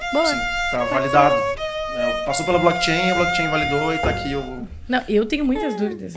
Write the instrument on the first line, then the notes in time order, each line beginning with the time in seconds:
violin
0.00 F5
0.79 C#5
1.57 D#5
2.29 F5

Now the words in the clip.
Boa. Assim, tá Pode validado. Né? Passou pela blockchain, a blockchain validou e tá aqui. Eu, Não, eu tenho muitas dúvidas.